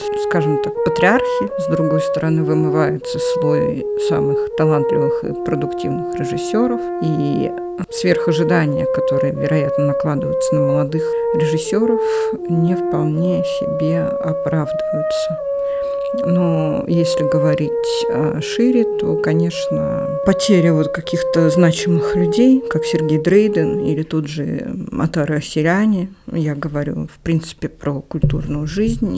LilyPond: \new Staff \with { instrumentName = "horn" } { \time 4/4 \tempo 4 = 80 gis'4 ais'8 b'8 cis''4 fis'4 | b'4 gis'4 ais'4 f'4~ | f'2~ f'8 ais'4 c''8~ | c''8 cis''4 c''4 ais'4 a'8~ |
a'8 f'4 cis''2 dis''8~ | dis''8 cis''2 c''4 ais'8~ | ais'8 gis'4. cis''2 | c''4 gis'4 ais'4 gis'4 | }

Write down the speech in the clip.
скажем так, патриархи, с другой стороны вымывается слой самых талантливых и продуктивных режиссеров, и сверхожидания, которые, вероятно, накладываются на молодых режиссеров, не вполне себе оправдываются. Но если говорить а, шире, то, конечно, потеря вот каких-то значимых людей, как Сергей Дрейден или тот же Атара Сиряне, я говорю, в принципе, про культурную жизнь.